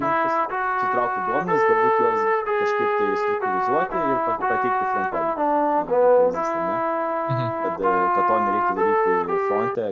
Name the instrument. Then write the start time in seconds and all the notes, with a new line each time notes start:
trombone
0.00 E4
0.50 F#4
1.47 A4
2.45 G#4
3.41 F#4
3.90 E4
4.41 F#4
5.12 E4
5.37 D4
5.89 B3
6.33 E4
7.83 F4
8.76 A4
9.27 G4